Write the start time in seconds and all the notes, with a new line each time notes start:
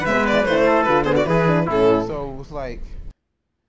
0.00 G#3 B4 E5
0.06 B3
0.27 D5
0.44 A3 E4 C5
0.65 A4
0.83 D3 F4 B4
1.04 B3 G#4 C5
1.16 F#4 D5
1.24 E3 E4 G#4 B4
1.47 D4
1.66 A2 C#4 E4 A4